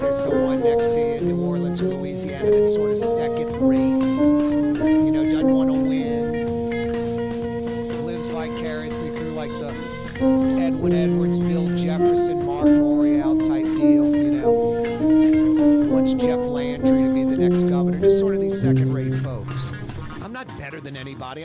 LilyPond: \new Staff \with { instrumentName = "tuba" } { \time 4/4 \tempo 4 = 100 cis'8 c'8 ais4 f4 fis4 | gis4 ais4 c'4 d'4 | dis'4 c'4 ais2~ | ais1~ |
ais4 c'4 f2 | f'4 d'4 dis'4 d'4 | ais4 dis'4 d'8 c'8 b4 | c'4 f4 g4 c4 | }